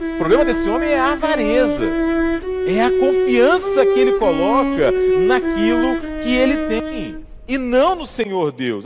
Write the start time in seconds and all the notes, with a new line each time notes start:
0.00 E4
1.21 D4
1.79 E4
2.42 F#4
3.60 G4
4.21 C#4
4.82 F#4
5.42 E4
6.01 D#4